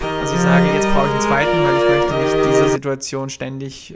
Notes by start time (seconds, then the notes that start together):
0.00 D#3 G4 A#4 D#5
0.32 F3
0.71 G3
1.04 G#3
1.38 A#3 F4 D5
2.09 D#3 G4 D#5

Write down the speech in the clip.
dass ich sage, jetzt brauche ich einen zweiten, weil ich möchte nicht diese Situation ständig